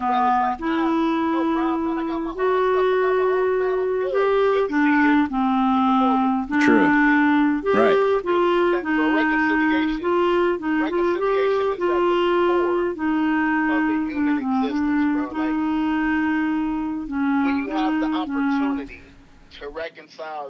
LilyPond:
\new Staff \with { instrumentName = "clarinet" } { \time 4/4 \tempo 4 = 102 b4 e'2. | fis'2. g'4 | d'4 c'2 d'4~ | d'4 g'4 f'4 dis'4~ |
dis'4 f'4 dis'8 f'8 g'4 | f'2 dis'2 | d'8 c'8 d'4 dis'2~ | dis'4 cis'4 dis'4 cis'4 | }